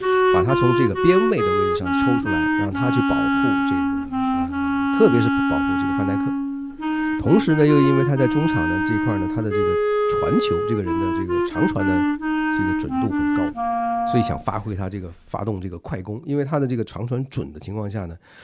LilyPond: \new Staff \with { instrumentName = "clarinet" } { \time 4/4 \tempo 4 = 133 fis'4 f'4 fis'4 gis'4 | cis'4 dis'4 cis'2~ | cis'4 c'4 cis'2~ | cis'2. dis'4 |
cis'8 dis'8 f'4 dis'2~ | dis'4 gis'2. | e'4 f'8 dis'8 d'4 dis'4~ | dis'8 c'8 d'4 ais2 | }